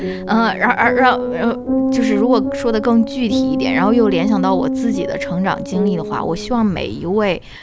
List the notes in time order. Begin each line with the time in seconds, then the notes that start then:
0.00 F#3
0.83 B3
1.66 C4
2.44 C#4
3.29 C4
4.93 C#4
5.72 G#3